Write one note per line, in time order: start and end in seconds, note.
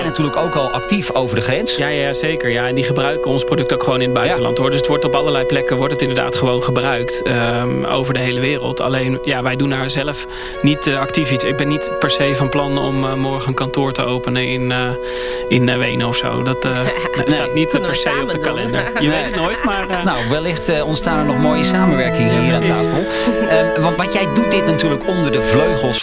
0.00 1.02 A#3
0.00 21.02 F#4
0.00 1.00 C#5
0.00 1.03 F#5
1.02 10.52 B3
1.02 10.52 B4
1.02 10.53 D#5
10.52 13.52 A#3
10.52 13.52 C#5
10.52 13.49 C#5
13.49 20.52 B3
13.49 22.02 B4
13.49 20.99 D#5
20.52 21.00 A3
21.00 21.50 G#3
21.00 22.01 B3
21.00 23.01 E5
21.51 22.01 F#3
22.01 22.99 E3
22.01 25.98 E4
22.01 22.51 A4
22.51 23.01 G#4
22.99 23.99 A3
22.99 23.98 A4
22.99 24.01 C#5
23.98 25.00 G#3
23.98 24.98 B4
23.98 25.01 D5
25.02 25.98 A3
25.02 25.98 A4
25.02 25.98 C#5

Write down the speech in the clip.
klopt. natuurlijk ook al actief over de grens. Ja, ja, zeker. Ja, en die gebruiken ons product ook gewoon in het buitenland. Hoor. Dus het wordt op allerlei plekken wordt het inderdaad gewoon gebruikt um, over de hele wereld. Alleen, ja, wij doen daar zelf niet uh, actief iets. Ik ben niet per se van plan om morgen een kantoor te openen in, uh, in uh, Wenen of zo. Dat uh, nee. staat niet per se op de kalender. Doen. Je weet het nooit, maar... uh, nou, wellicht ontstaan er nog mooie samenwerkingen ja, hier precies. aan tafel. um, want, want, jij doet dit natuurlijk onder de vleugels